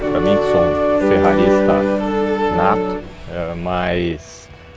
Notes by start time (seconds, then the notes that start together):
0.00 D3 D4 F#4 D5
1.00 G3 G4 B4
1.99 A4
2.48 F#3